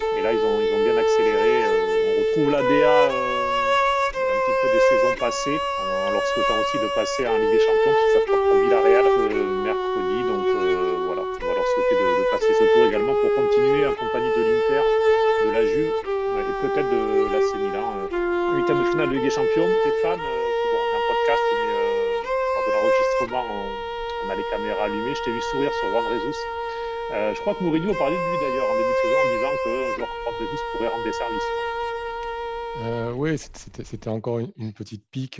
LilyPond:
\new Staff \with { instrumentName = "violin" } { \time 4/4 \tempo 4 = 58 a'2~ a'8 b'8 cis''4 | c''4 cis''2 a'4 | g'4 fis'2 b'4 | a'8 gis'4 a'2 g'8~ |
g'4. f'4 a'4 ais'8~ | ais'4. c''4 ais'4.~ | ais'2. c''4~ | c''4 ais'2. | }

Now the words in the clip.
Et là, ils ont, ils ont bien accéléré. on retrouve l'ADA un petit peu des saisons passées, en leur souhaitant aussi de passer en Ligue des Champions, puisqu'ils affronteront Villarreal ce mercredi. Donc voilà, on va leur souhaiter de, passer ce tour également pour continuer en compagnie de l'Inter, de la Juve et peut-être de l'AC Milan en huitième de finale de Ligue des Champions. Stéphane, euh, bon, on est un podcast, mais euh, lors de l'enregistrement, on, a les caméras allumées. Je t'ai vu sourire sur Juan Jesus. Euh, je crois que Mourinho a parlé de lui d'ailleurs en début de saison en disant qu'un joueur comme Juan Jesus pourrait rendre des services. oui, c'était encore une, petite pique.